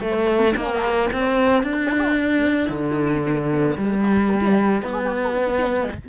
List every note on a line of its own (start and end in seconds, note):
0.00 0.54 A3
0.56 1.09 A#3
1.12 1.63 C4
1.63 2.69 D4
2.69 3.76 D3
3.77 4.82 G3
4.82 5.89 B3